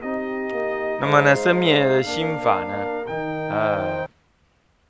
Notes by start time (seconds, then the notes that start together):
0.00 C4 D#4 G4 D#5
0.51 A#3
1.01 G#3 C5 F5
2.03 A#3 D4 A#4
3.06 D#3 D#4 G5
3.60 C5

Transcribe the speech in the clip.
那么呢，生灭心法呢，呃，